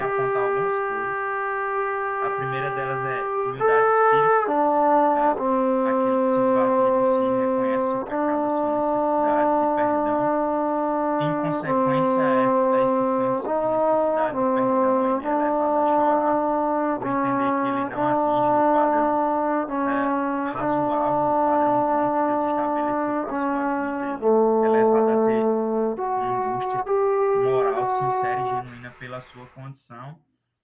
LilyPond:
\new Staff \with { instrumentName = "trombone" } { \time 4/4 \tempo 4 = 67 g'1 | a'4 d'4 c'2~ | c'4 d'2.~ | d'4 c'2 dis'4 |
c'4 d'2 cis'4 | d'2 cis'4 d'4~ | d'2 cis'4 a4~ | a4 fis'4 g'4 fis'4 | }